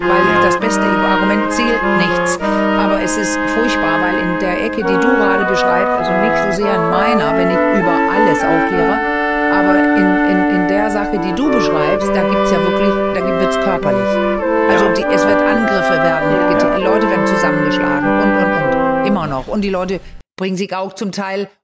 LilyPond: <<
  \new Staff \with { instrumentName = "flute" } { \time 4/4 \tempo 4 = 100 c''4 dis''4 c''4. cis''8 | dis''4 c''2. | cis''4 dis''4 e''4 cis''8 d''8 | e''4 a''4 g''8 fis''4.~ |
fis''2. d''4~ | d''2 e''4 d''4 | c''4 d''4 e''4 d''4 | c''2 b'4 c''4 | }
  \new Staff \with { instrumentName = "oboe" } { \time 4/4 gis'4 ais'4. gis'4. | ais'4 gis'2. | fis'2 gis'4 e'4 | a'1~ |
a'2. d''8 c''8 | b'2 c''4 b'4 | a'4 g'2. | a'2 g'2 | }
  \new Staff \with { instrumentName = "clarinet" } { \time 4/4 f'4 dis'2 f'4 | dis'1 | cis'4 b2 a8 b8 | cis'8 d'8 e'8 d'8 e'8 cis'8 d'4~ |
d'2~ d'8 e'8 fis'4 | g'2.~ g'8 f'8 | e'4 d'4 c'4 d'4 | e'4 d'2 c'4 | }
  \new Staff \with { instrumentName = "bassoon" } { \time 4/4 f4 g4 gis4 g8 f8 | g4 gis2. | ais4 b4 e4 a4~ | a8 b8 cis'8 b8 cis'8 a8 d'4~ |
d'2. d4 | g2 c'4 g4 | a4 b4 c'4 b4 | a8 g8 fis4 g4 e4 | }
>>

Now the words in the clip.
weil ja. das beste Argument zählt nichts. Aber es ist furchtbar, weil in der Ecke, die du gerade beschreibst, also nicht so sehr in meiner, wenn ich über alles aufkläre, aber in, in, in der Sache, die du beschreibst, da gibt's ja wirklich, da wird's körperlich. Also ja, die, es wird Angriffe werden, ja. ja. Leute werden zusammengeschlagen und, und, und. Immer noch. Und die Leute bringen sich auch zum Teil